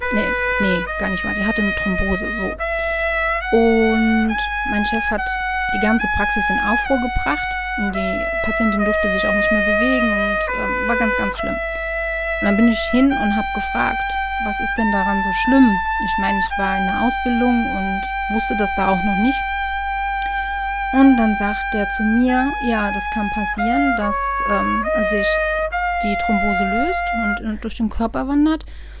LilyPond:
\new Staff \with { instrumentName = "trumpet" } { \time 4/4 \tempo 4 = 70 b'4 dis''2 e''4 | fis''4 gis''4 fis''4 gis''4 | fis''4~ fis''16 e''4 dis''4.~ dis''16~ | dis''16 b'4 e''2 g''8.~ |
g''4~ g''16 a''2 g''8.~ | g''1~ | g''2 gis''4. f''8 | cis''4 dis''4 f''2 | }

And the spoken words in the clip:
Nee, nee, gar nicht wahr. Die hatte eine Thrombose, so. Und mein Chef hat die ganze Praxis in Aufruhr gebracht. Die Patientin durfte sich auch nicht mehr bewegen und ähm, war ganz, ganz schlimm. Und dann bin ich hin und habe gefragt, was ist denn daran so schlimm? Ich meine, ich war in der Ausbildung und wusste das da auch noch nicht. Und dann sagt er zu mir, ja, das kann passieren, dass ähm, sich die Thrombose löst und durch den Körper wandert.